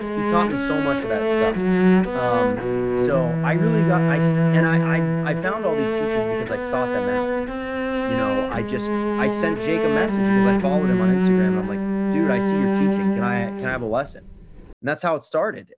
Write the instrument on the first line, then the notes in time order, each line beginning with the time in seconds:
cello
0.00 G#3
0.50 C#4
1.02 A3
1.55 F#3
2.04 B3
2.60 B2
3.11 E3
5.43 A3
6.47 B3
7.47 C4
8.53 G#3
9.56 A3
10.08 G3
10.61 F#3
11.63 G3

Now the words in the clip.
He taught me so much of that stuff. Um, so I really got I and I, I I found all these teachers because I sought them out. You know, I just I sent Jake a message because I followed him on Instagram and I'm like, dude, I see you're teaching. Can I can I have a lesson? And that's how it started.